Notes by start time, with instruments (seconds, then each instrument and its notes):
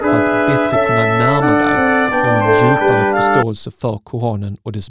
0.00 tuba D4, trombone G#4, trumpet B4, clarinet E5
0.71 tuba C#4, trombone A4, trumpet E5
1.40 tuba D4, trumpet D5, clarinet F#5
1.75 tuba C4
2.09 tuba B3, trombone D4, clarinet G5
2.40 tuba A3, trumpet C5
2.79 tuba G3, trumpet B4
3.11 trumpet A4, clarinet F5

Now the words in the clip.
för att bättre kunna närma dig och få en djupare förståelse för Koranen och dess